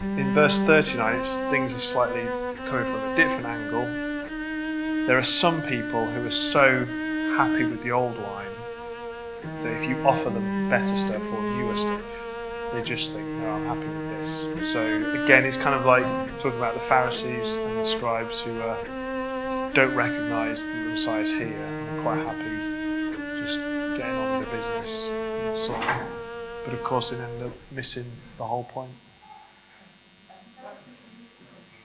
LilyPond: \new Staff \with { instrumentName = "cello" } { \time 4/4 \tempo 4 = 70 g4 c'4 b4 c'4 | d'4 dis'4 d'2 | dis'4 ais2 dis4 | g4 gis4 ais4 dis4~ |
dis4 dis'8 d'8 c'4 ais4 | a4 ais4 c'4 d'4 | dis'4 dis4 dis'4 d'4 | c'8 ais8 a4 ais2 | }